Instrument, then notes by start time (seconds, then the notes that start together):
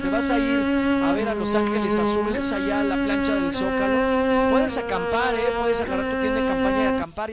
cello
0.00 C#4
1.17 G#3
2.36 C#4
3.53 C4
4.68 A#3
5.87 C4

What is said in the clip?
¿Te vas a ir a ver a Los Ángeles Azules allá a la plancha del Zócalo? Puedes acampar, ¿eh? Puedes agarrar tu tienda de campaña y acampar.